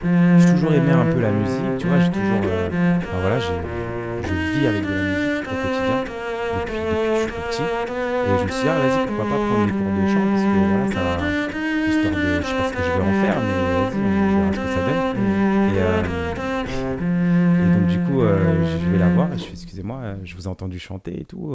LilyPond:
\new Staff \with { instrumentName = "cello" } { \time 4/4 \tempo 4 = 99 f4 e4 c4 f8 g8 | a8 f8 ais4 ais,4 dis'4 | d'4 c'4 ais4 a4 | ais4 b4 c'4 gis4 |
g2 c'8 d'8 dis'4 | d'8 c'8 b8 g8 c'4 g4 | c'4 g4 a8 ais8 c'8 c8 | f2 e4 f4 | }